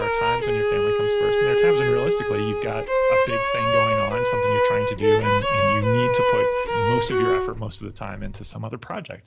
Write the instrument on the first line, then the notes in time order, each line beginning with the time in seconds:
violin
0.00 A#4
0.41 G#4
2.87 C5
3.28 C#5
4.10 B4
5.00 A4
5.21 B4
5.41 C#5
5.82 B4
6.65 A#4
7.10 F#4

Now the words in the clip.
are times when your family comes first and there are times when realistically you've got a big thing going on something you're trying to do and and you need to put most of your effort most of the time into some other project.